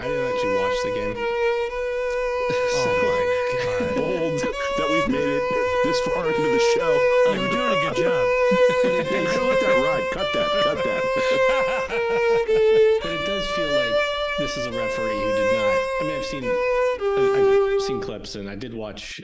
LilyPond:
\new Staff \with { instrumentName = "violin" } { \time 4/4 \tempo 4 = 106 b'2 ais'4 b'4~ | b'1 | cis''4 b'2 ais'4 | b'4 cis''4 b'2 |
c''2 d''4 c''4~ | c''4 ais'4 a'4 d''4~ | d''2 c''2~ | c''4 b'4 g'2 | }